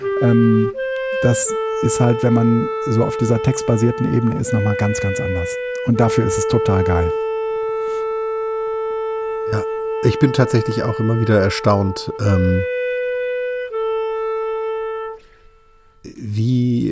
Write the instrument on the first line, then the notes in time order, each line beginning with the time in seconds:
clarinet
0.00 G4
0.73 C5
1.45 A4
4.43 B4
5.92 A4
12.22 B4
13.70 A4